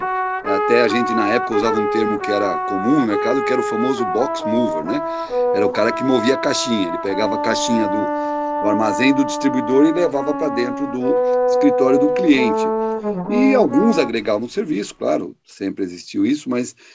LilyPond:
\new Staff \with { instrumentName = "trombone" } { \time 4/4 \tempo 4 = 136 fis'4 gis'4 fis'4. gis'16 a'16 | gis'4 fis'2 gis'4~ | gis'4 fis'8 e'8 dis'4 e'4 | b4 e'2. |
d'1~ | d'2. cis'4~ | cis'4 b2. | a4. gis16 fis16 gis4 cis'4 | }